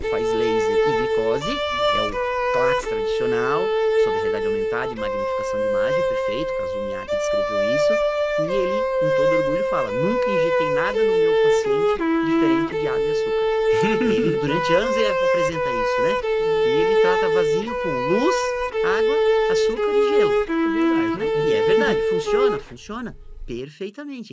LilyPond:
\new Staff \with { instrumentName = "violin" } { \time 4/4 \tempo 4 = 85 a'2 d''4 b'4 | a'2. c''4~ | c''2 d''2 | c''2 b'4. a'8~ |
a'8 gis'8 e'4 a'2~ | a'8 b'8 c''4 b'4 a'4~ | a'4 b'4. a'4. | gis'4 e'4 a'4. gis'8 | }